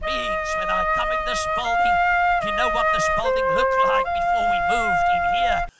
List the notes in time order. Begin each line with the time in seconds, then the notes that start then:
0.01 D#5
1.63 F5
2.40 D#5
3.23 C5
4.04 F5